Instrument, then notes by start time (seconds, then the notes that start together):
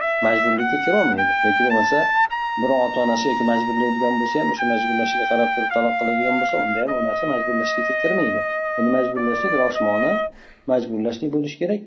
trumpet
0.00 E5
0.58 F#5
1.17 G5
1.70 A5
2.30 A#5
4.57 G5
5.70 F5
6.87 D#5
9.15 D5
9.74 D#5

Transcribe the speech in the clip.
majburlikka kirolmaydi. Yoki bo'lmasa bir ota onasi yoki majburlaydigan bo'lsa ham o'sha majburlashiga qarab turib taloq qiladigan bo'lsa unda ham u narsa majburlashlikka kirmaydi. Endi majburlashlik rosmona majburlashlik bo'lishi kerak.